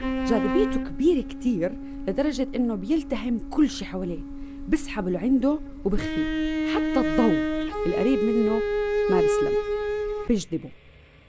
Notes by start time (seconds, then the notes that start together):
0.00 C4
0.83 C#4
5.97 D#4
7.70 G#4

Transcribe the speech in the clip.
جاذبيته كبيرة كتير لدرجة إنه بيلتهم كل شيء حواليه بسحب لعنده وبخفيه. حتى الضوء القريب منه ما بسلم بيجذبه.